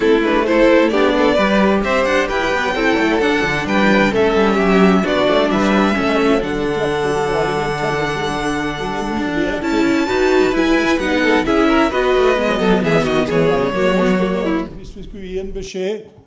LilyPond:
<<
  \new Staff \with { instrumentName = "violin" } { \time 4/4 \tempo 4 = 131 a'8 b'8 c''4 d''2 | e''8 fis''8 g''2 fis''4 | g''4 e''2 d''4 | e''2 fis''2~ |
fis''1~ | fis''4 a''2 gis''4 | fis''4 e''4 dis''2 | e''8 dis''8 cis''2. | }
  \new Staff \with { instrumentName = "violin" } { \time 4/4 e'4 a'4 g'8 a'8 b'4 | c''4 b'4 a'2 | b'4 a'4 g'4 fis'4 | b'4 a'2.~ |
a'1~ | a'2 b'2~ | b'8 a'8 gis'8 ais'8 b'4. a'8 | gis'8 fis'8 gis'4 fis'4. e'8 | }
  \new Staff \with { instrumentName = "viola" } { \time 4/4 c'8 d'8 e'4 d'4 g'4~ | g'2 e'4 d'4~ | d'4 cis'2 d'4~ | d'4 cis'4 d'2~ |
d'1~ | d'4 e'4 fis'4 e'4 | dis'4 e'4 fis'4 b4~ | b2 ais8 b8 ais4 | }
  \new Staff \with { instrumentName = "cello" } { \time 4/4 a2 b4 g4 | c'8 d'8 e'8 b8 c'8 a8 d'8 d8 | g4 a8 g8 fis4 b8 a8 | g4 a4 d2~ |
d1 | d'4 cis'4 dis'4 e'4 | b4 cis'4 b8 a8 gis8 fis8 | e8 dis8 e8 cis8 fis2 | }
>>